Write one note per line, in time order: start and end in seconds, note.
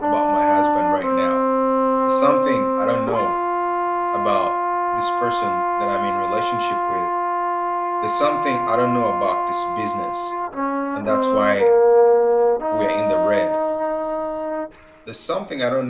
0.00 1.00 D4
1.00 3.11 C4
3.14 10.51 F4
10.52 11.04 C#4
11.05 11.56 C4
11.56 12.60 A#3
12.60 14.70 D#4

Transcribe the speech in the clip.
about my husband right now. There's something I don't know about this person that I'm in relationship with. There's something I don't know about this business. And that's why we are in the red. There's something I don't